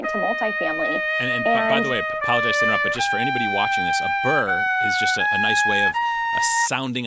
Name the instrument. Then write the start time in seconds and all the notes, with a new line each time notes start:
trumpet
0.03 D#5
2.20 D5
2.97 G5
4.46 F#5
5.18 G#5
5.93 A#5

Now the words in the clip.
into multifamily. And, and, and by the way, apologize to interrupt, but just for anybody watching this, a BRRRR is just a, a nice way of uh, sounding